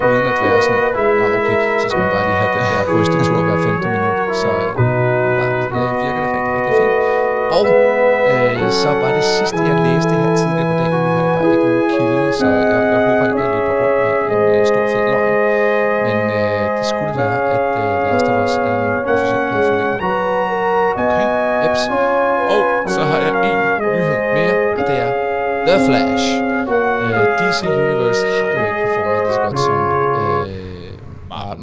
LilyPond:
<<
  \new Staff \with { instrumentName = "trumpet" } { \time 4/4 \tempo 4 = 63 dis''4 e''4 dis''4 cis''4~ | cis''4 b'4 dis''2 | e''4 fis''4 gis''2~ | gis''4 fis''4 e''4 dis''4~ |
dis''2 f''2 | fis''4 ais''4 gis''2 | fis''8 f''8 dis''4 f''2 | fis''8 f''8 dis''2 cis''4 | }
  \new Staff \with { instrumentName = "horn" } { \time 4/4 b'4. ais'8 b'2 | ais'4 fis'4 b'2~ | b'4 a'4 gis'8 a'8 b'4~ | b'8 cis''8 dis''4 cis''4 c''4~ |
c''2 cis''2~ | cis''4 b'8 ais'8 dis''4 cis''8 b'8 | ais'4 c''4 cis''2~ | cis''2~ cis''8 c''8 gis'4 | }
  \new Staff \with { instrumentName = "trombone" } { \time 4/4 fis'4 e'4 fis'4 gis'4 | fis'8 e'8 dis'4 fis'2 | b4 cis'8 dis'8 e'4. fis'8 | gis'1~ |
gis'1 | cis'4 fis'2 f'4 | cis'4 gis'2. | fis'8 gis'8 ais'4 gis'8. fis'16 f'4 | }
  \new Staff \with { instrumentName = "tuba" } { \time 4/4 b8 ais8 gis4 fis4 e4 | fis4 b,4 b4 a4 | gis4 fis4 e2 | e'4 c'4 cis'4 gis4~ |
gis2 cis'4 b4 | ais8 gis8 fis4 b4 cis'4 | fis4 gis4 cis'4 c'4 | ais8 gis8 fis4 gis4 cis4 | }
>>